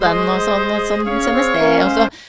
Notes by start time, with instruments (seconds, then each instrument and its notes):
0.00 bassoon G#3, clarinet G#4, oboe C5, flute D#5
1.04 bassoon C#4, oboe C#5, flute F5
1.32 bassoon C4
1.58 bassoon A#3, clarinet C#4
1.83 bassoon G#3, oboe C5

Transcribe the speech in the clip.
den, og sånn, og sånn kjennes det. Og så,